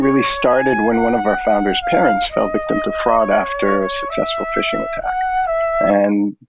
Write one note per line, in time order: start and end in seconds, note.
0.01 0.46 C#5
0.48 0.91 G#5
0.91 1.81 F#5
1.81 2.27 F5
2.29 3.19 D#5
3.19 4.09 C#5
4.09 5.00 E5
5.01 5.46 F#5
5.46 5.91 E5